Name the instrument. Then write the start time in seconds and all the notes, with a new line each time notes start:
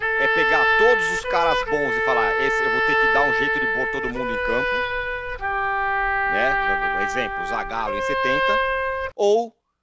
oboe
0.00 A4
1.24 B4
1.66 A4
4.14 B4
5.39 G4
7.85 C5